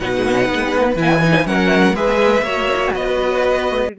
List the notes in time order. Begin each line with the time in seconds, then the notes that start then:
0.00 B2 D#4 B4 F#5
0.47 B3
0.95 E3 E4 G#5
1.22 D#4
1.45 F#3 C#4 A#4 F#5
1.94 G#3 G#4 B4 E5
2.41 A#3 F#4 C#5
2.93 B3 B4 D#5